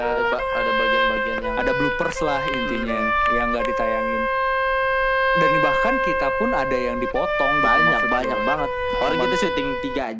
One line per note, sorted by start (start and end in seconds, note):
0.00 0.36 A#4
0.37 1.42 C5
1.42 2.13 B4
2.15 2.86 C5
2.86 3.58 D5
3.58 7.14 C5
7.14 8.21 D5
8.21 8.57 C5
8.57 10.00 B4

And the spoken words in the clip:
ada ba- ada bagian-bagian yang ada bloopers lah intinya Hmm. yang nggak ditayangin dan bahkan kita pun ada yang dipotong gitu, banyak maksud banyak gua. banget orang Aman. kita syuting 3